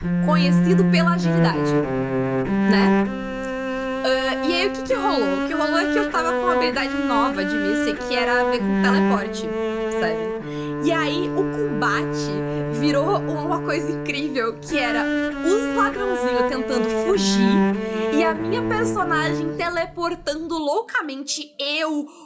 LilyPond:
\new Staff \with { instrumentName = "cello" } { \time 4/4 \tempo 4 = 98 f2 e8 d8 c4 | g4 c'2. | cis'4 d'4 b4 cis'4 | d'4 b4 g4 a4~ |
a4 d2.~ | d1 | d'4 cis'4 b4 a4 | g4 a4 a,4 d4 | }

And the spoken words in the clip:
conhecido pela agilidade, né? Ah, e aí, o que que rolou? O que rolou é que eu tava com uma habilidade nova de Mystic, que era a ver com teleporte, sabe? E aí, o combate virou uma coisa incrível, que era os ladrãozinhos tentando fugir, e a minha personagem teleportando loucamente eu,